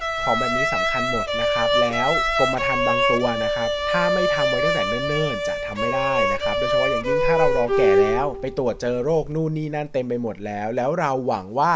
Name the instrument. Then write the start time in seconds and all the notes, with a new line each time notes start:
violin
0.00 E5
1.27 D5
1.92 E5
2.57 C#5
3.19 D5
5.75 C#5
6.39 D5
7.03 B4
7.67 G4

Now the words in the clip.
ของแบบนี้สำคัญหมดนะครับ แล้วกรมธรรม์บางตัวนะครับ ถ้าไม่ทำไว้ตั้งแต่เนิ่นๆ จะทำไม่ได้นะครับ โดยเฉพาะอย่างยิ่งถ้าเรารอแก่แล้ว ไปตรวจเจอโรคนู่นนี่นั่นเต็มไปหมดแล้ว แล้วเราหวังว่า